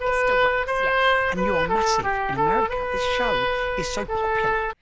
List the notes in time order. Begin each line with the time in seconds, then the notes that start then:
0.00 B4
0.66 C5
1.36 B4
1.68 A4
2.03 G4
2.36 A4
2.69 B4
4.08 A4